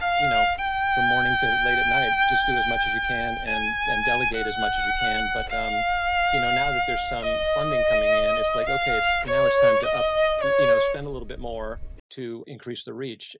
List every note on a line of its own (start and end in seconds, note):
0.00 0.57 F5
0.57 3.46 G5
3.46 4.32 G#5
4.33 5.49 F#5
5.50 7.22 F5
7.22 8.66 D#5
8.66 9.24 F5
9.27 9.83 C#5
9.83 10.41 D#5
10.41 10.98 C#5